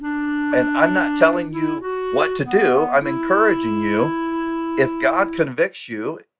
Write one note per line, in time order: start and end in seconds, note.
0.00 1.51 D4
1.51 1.80 E4
1.80 2.40 F#4
2.42 3.00 B3
3.00 5.43 E4